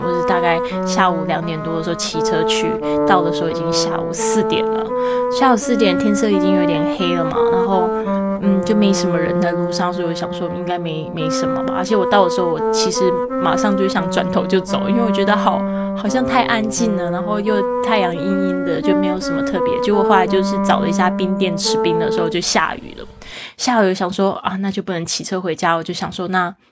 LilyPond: \new Staff \with { instrumentName = "bassoon" } { \time 4/4 \tempo 4 = 86 b4 fis4 gis4 a4 | d4 e4 a4 b4 | cis'4 d'4 c'8 ais8 a8 g8 | f1 |
c'4 b4 a8 b8 c'4 | fis4 g2 c4 | f4 b4 cis'4 d'8 cis'8 | b8 a8 g2 a4 | }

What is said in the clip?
我是大概下午两点多的时候骑车去，到的时候已经下午四点了。下午四点，天色已经有点黑了嘛，然后。嗯，就没什么人在路上，所以我想说应该没没什么吧。而且我到的时候，我其实马上就想转头就走，因为我觉得好好像太安静了，然后又太阳阴阴的，就没有什么特别。结果后来就是找了一家冰店吃冰的时候，就下雨了。下雨想说啊，那就不能骑车回家，我就想说那